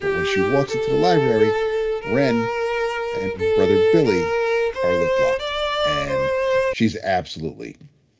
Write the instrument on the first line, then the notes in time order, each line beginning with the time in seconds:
violin
0.00 G4
0.68 A4
2.01 A#4
3.39 A4
4.04 A#4
4.74 C5
5.39 D5
6.07 C5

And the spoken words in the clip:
But when she walks into the library, Ren and brother Billy are lip locked, and she's absolutely